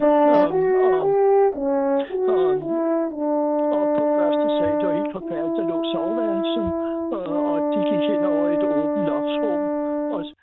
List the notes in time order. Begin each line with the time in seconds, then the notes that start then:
0.00 D4
0.50 F#4
1.01 G4
1.55 C#4
2.09 F#4
2.61 E4
3.10 D4
5.20 E4
7.24 D4